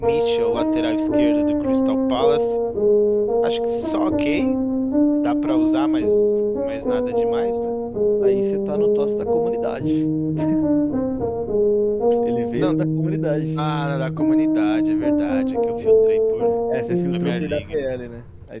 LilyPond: \new Staff \with { instrumentName = "tuba" } { \time 4/4 \tempo 4 = 110 ais4 dis'4 d'4 c'4 | ais4 gis4 ais4 dis'8 d'8 | c'4 d'4 dis'4 gis4 | cis'8 b8 ais4. gis8 g4 |
gis4 ais4 dis4 dis'8 d'8 | c'8 ais8 gis4 ais4 dis4~ | dis2 dis'4. d'8 | c'8 ais8 a4 ais4 f4 | }